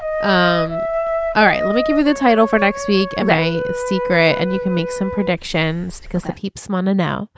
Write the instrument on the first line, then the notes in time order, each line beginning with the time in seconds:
flute
0.00 D#5
0.68 E5
1.36 D#5
2.03 C#5
3.36 B4